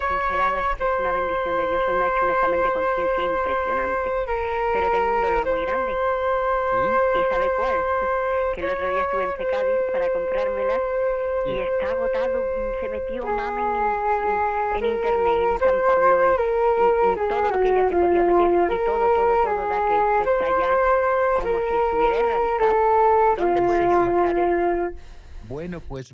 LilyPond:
\new Staff \with { instrumentName = "flute" } { \time 4/4 \tempo 4 = 77 cis''4 c''2.~ | c''4. ais'4. c''4~ | c''2. cis''4 | c''1~ |
c''4 gis'2 ais'4 | c''4 ais'4 gis'8 fis'8 f'4 | ais'4 gis'4 c''4. ais'8~ | ais'4 a'4 f'2 | }